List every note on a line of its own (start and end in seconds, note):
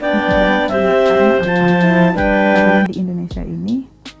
0.00 0.71 B3
0.00 0.71 D4
0.00 0.70 D5
0.00 0.68 G5
0.68 1.42 C4
0.68 1.43 G4
0.68 2.13 C5
0.68 1.39 E5
1.44 2.14 F3
1.44 1.81 F4
1.44 2.16 A5
1.81 2.13 E4
2.13 2.85 G3
2.13 2.85 D4
2.13 2.85 B4
2.13 2.86 G5